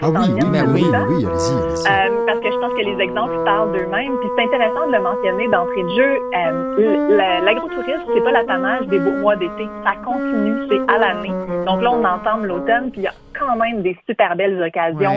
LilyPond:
\new Staff \with { instrumentName = "bassoon" } { \time 4/4 \tempo 4 = 149 e8 fis8 gis8 a8 b4 e4~ | e4 ais4 b4 b,4 | e2 b2~ | b1 |
c'4 d'4 e'4 f'4 | ais4 c'4 cis'4 gis4~ | gis4 cis'4. c'8 ais8 gis8 | fis8 f8 fis8 dis8 gis4 cis4 | }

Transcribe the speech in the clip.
Ah oui, oui, viennent oui, oui, oui, allez-y, allez-y. Euh, parce que je pense que les exemples parlent d'eux-mêmes. Puis c'est intéressant de le mentionner d'entrée de jeu. Euh, L'agrotourisme, c'est pas l'apanage des beaux mois d'été. Ça continue, c'est à l'année. Donc là, on entame l'automne, puis il y a quand même des super belles occasions